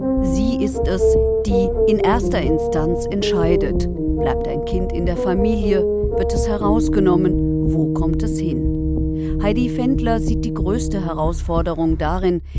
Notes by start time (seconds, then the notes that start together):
0.00 C4
0.74 A#3
0.97 A3
1.49 A#3
1.75 A3
1.96 G3
2.22 F3
2.44 A#3
3.20 G#3
3.45 G3
3.69 F3
3.93 D#3
4.16 A#3
5.15 B3
5.36 A#3
5.61 G#3
6.11 A#3
6.60 D#3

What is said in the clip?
Sie ist es, die in erster Instanz entscheidet. Bleibt ein Kind in der Familie? Wird es herausgenommen? Wo kommt es hin? Heidi Fendler sieht die größte Herausforderung darin,